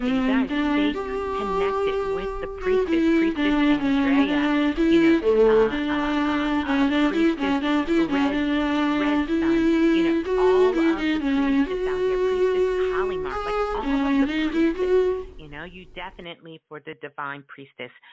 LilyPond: \new Staff \with { instrumentName = "viola" } { \time 4/4 \tempo 4 = 126 c'4 d'4 g'2~ | g'4. fis'8 e'4 d'4 | cis'4 d'4 e'4 a4 | d'2 cis'8 d'8 e'8 cis'8 |
d'8 e'8 cis'8 d'2 e'8~ | e'4. fis'4 e'8 dis'8 cis'8~ | cis'8 fis'2.~ fis'8 | gis'4 cis'4 dis'8 e'8 fis'4 | }